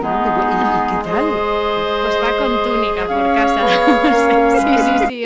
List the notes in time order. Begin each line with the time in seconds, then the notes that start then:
0.00 G#3 B3 D#4 G#4
1.05 G#4 C5 D#5
3.07 C#4 C#5 F5
3.58 B3
4.09 A#3 C#4
4.57 G#3 B4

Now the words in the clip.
grande. Bu- ¿Y, y qué tal? Pues va con túnica por casa. sí, sí, sí.